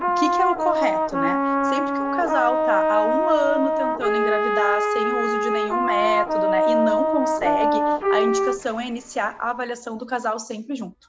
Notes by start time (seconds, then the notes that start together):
0.00 F4
0.57 D#4
1.11 C#4
2.28 D#4
4.02 G#4
5.70 F4
6.27 D#4
7.43 D4
8.01 G4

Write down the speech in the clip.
O que, que, é o correto, né? Sempre que um casal tá há um ano tentando engravidar sem o uso de nenhum método, né, e não consegue, a indicação é iniciar a avaliação do casal sempre junto.